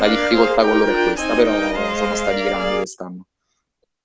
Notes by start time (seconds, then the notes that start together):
0.00 D4 A#4 D5 F5
0.31 A#3 G#4 C5
0.59 D#4 G4 A#4 G5
0.86 D4 F4
1.16 C4 D#4 D#5 G#5
1.45 A#3 G5
1.74 G#3 C5 F5
2.28 A#3 A#4 D5
2.59 G#4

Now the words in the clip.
la difficoltà con loro è questa, però sono stati grandi quest'anno.